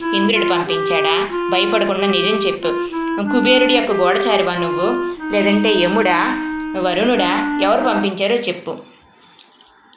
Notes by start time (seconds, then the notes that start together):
0.00 E4
0.32 F4
0.65 G4
1.28 F4
1.94 G4
2.59 F4
2.89 E4
3.23 D4
3.86 G4
4.52 F4
5.16 D#4
7.12 D4
7.74 D#4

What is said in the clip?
ఇంద్రుడు పంపించాడా? భయపడకుండా నిజం చెప్పు. కుబేరుడి యొక్క గోడచారివా నువ్వు? లేదంటే యముడా? వరుణుడా? ఎవరు పంపించారో చెప్పు.